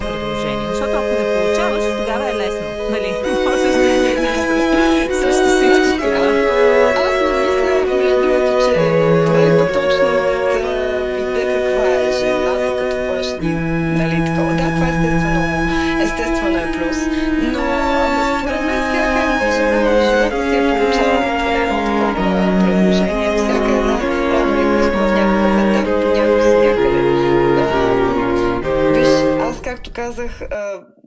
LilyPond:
<<
  \new Staff \with { instrumentName = "violin" } { \time 4/4 \tempo 4 = 65 dis''2.~ dis''8 fis''8~ | fis''8 gis''4 fis''4 e''4.~ | e''8 dis''4 cis''2 dis''8~ | dis''2~ dis''8 gis''4.~ |
gis''2. a''4 | gis''4. fis''8 f''2 | dis''2 cis''2 | c''4 ais'2 c''4 | }
  \new Staff \with { instrumentName = "violin" } { \time 4/4 c''2. b'4~ | b'2~ b'8 cis''4.~ | cis''8 b'2 cis''4 b'8~ | b'1~ |
b'2. cis''4 | dis''4 c''4 gis'4 ais'4~ | ais'4 gis'8 fis'8 f'4 ais'4 | gis'2 g'8 f'8 g'4 | }
  \new Staff \with { instrumentName = "viola" } { \time 4/4 gis'2.~ gis'8 fis'8~ | fis'8 e'4 fis'4 gis'4 fis'8~ | fis'4. gis'4 fis'4.~ | fis'2~ fis'8 e'4.~ |
e'1 | dis'2 cis'2~ | cis'4 c'4 cis'4 dis'4~ | dis'4 f'4 cis'4 dis'4 | }
  \new Staff \with { instrumentName = "cello" } { \time 4/4 gis2.~ gis8 dis'8~ | dis'8 e'4 dis'4 cis'8 b8 ais8~ | ais8 b4 e4 ais4 b8~ | b2~ b8 e4.~ |
e4 e'4 dis'4 cis'4 | c'4 gis4 cis'8 c'8 ais8 gis8 | fis4 gis4 ais8 gis8 g4 | gis4 cis4 ais,4 dis4 | }
>>